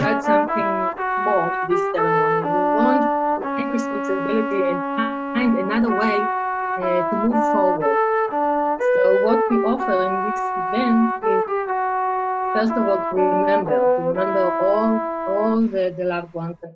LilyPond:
\new Staff \with { instrumentName = "trombone" } { \time 4/4 \tempo 4 = 123 cis'8 d'8 e'4 fis'4. g'8 | a'4 d'2 cis'4~ | cis'1 | fis'2 e'4 d'4 |
a'4 d'4 b'4 a'8 g'8 | fis'2. a'8 g'8 | fis'2 e'4 d'4 | b4 e'2. | }